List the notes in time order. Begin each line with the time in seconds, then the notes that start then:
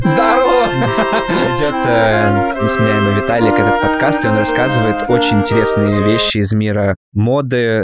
0.01 C4 E4 C5 G5
0.42 F4 A5
0.83 E4 G4 A#5
1.26 F4 A5
1.65 C4 E4
1.71 G5
1.90 A#4
2.08 C#4 F4 G#4 F5
2.34 A#4
2.52 C4 G4 C5 E5
3.36 D4 F4 A#4 F5
3.79 D#4 G5
4.02 D4
4.21 C4 C5
4.46 A#3
4.64 G#3 F5
5.05 A#3 D4 A#4
5.47 D#3 G4 D#5
5.90 G#3 G#4 C5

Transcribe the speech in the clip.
Здорово! Ведет э, несменяемый Виталик этот подкаст, и он рассказывает очень интересные вещи из мира моды,